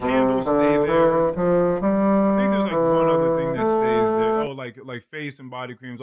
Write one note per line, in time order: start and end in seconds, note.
0.00 0.44 C3
0.45 0.86 D3
0.86 1.31 E3
1.36 1.80 F3
1.80 2.69 G3
2.69 3.56 E3
3.56 4.45 A3